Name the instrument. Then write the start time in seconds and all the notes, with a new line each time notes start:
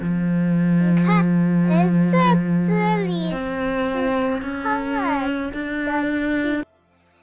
cello
0.00 F3
3.31 C4
4.41 C#4
5.53 D4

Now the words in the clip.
你看，呃，这这里是苍耳的地，